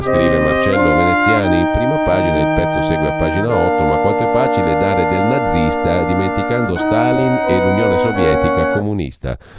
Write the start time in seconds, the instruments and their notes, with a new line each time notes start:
0.00 tuba C4, trombone G4, horn C5, trumpet D#5
0.72 tuba D4, trombone F4, trumpet F5
1.08 horn A#4
1.41 tuba D#4, trombone D#4, trumpet G5
2.08 tuba D#3
3.47 tuba A#3, trombone D4, trumpet F5
6.74 tuba D#4, trombone D#4, trumpet F#5
7.12 tuba C#4
7.43 tuba B3, horn B4
8.13 tuba A#3, trombone C#4, horn C#5